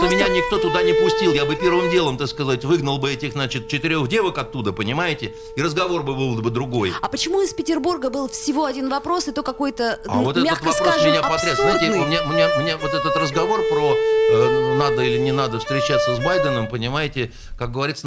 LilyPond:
\new Staff \with { instrumentName = "violin" } { \time 4/4 \tempo 4 = 115 b'4 a'2 b'4 | a'1~ | a'1~ | a'1~ |
a'1~ | a'8 d''4 e''4. d''4~ | d''8 cis''4 a'2~ a'8~ | a'2 d''4 cis''4 | }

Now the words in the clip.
просто- меня никто туда не пустил. Я бы первым делом, так сказать, выгнал бы этих, значит, четырех девок оттуда, понимаете? И разговор бы был бы другой. А почему из Петербурга был всего один вопрос, и то какой-то, А м, вот этот мягко вопрос скажем, меня потряс. абсурдный? Знаете, у меня, у, меня, у меня вот этот разговор про э, надо или не надо встречаться с Байденом, понимаете, как говорится,